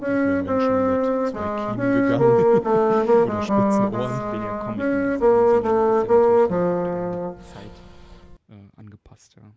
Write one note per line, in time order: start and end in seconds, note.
0.00 0.43 C#4
0.46 1.32 C4
1.33 1.76 G#3
1.76 2.18 C#4
2.18 2.61 A#3
2.64 3.05 A3
3.05 3.26 A#3
3.26 3.47 G#3
3.47 3.90 G3
3.91 4.76 G#3
4.76 5.19 C#4
5.20 5.62 A#3
5.62 6.05 A3
6.07 6.48 A#3
6.48 7.35 F3